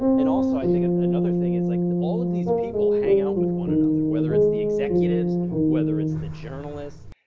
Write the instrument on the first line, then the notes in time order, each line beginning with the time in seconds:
tuba
0.00 C4
0.63 F3
2.46 A#3
2.73 G#3
3.05 G3
3.35 F3
3.66 D#3
4.29 G#3
4.89 F3
5.51 D#3